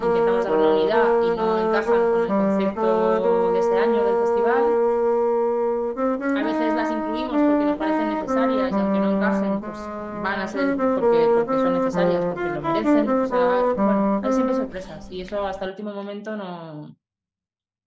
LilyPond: \new Staff \with { instrumentName = "bassoon" } { \time 4/4 \tempo 4 = 131 ais4 dis4 ais4 a4 | ais4 g4 a4 ais4~ | ais1~ | ais4 c'8 cis'8 dis'2 |
d'4 dis'4 c'4 g4~ | g4 gis2 cis'8 c'8 | ais4 c'4 f4 f'8 e'8 | d'8 c'8 b4 g4 c'4 | }